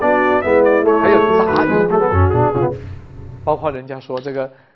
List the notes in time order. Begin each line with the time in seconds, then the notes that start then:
0.00 B3 D4 F#4 D5
0.41 G#3 B3 E4 E5
0.64 D5
0.82 A3 C#5
1.05 G#3
1.28 F#3 A4
1.47 D#3 F#4 B4
1.68 F3 G#3 G#4
1.90 F#3 A3 A4
1.99 B3
2.10 F#2 C#4 F#4
2.29 B2 D4 G#4
2.54 C#3 C#4 F4
2.60 B3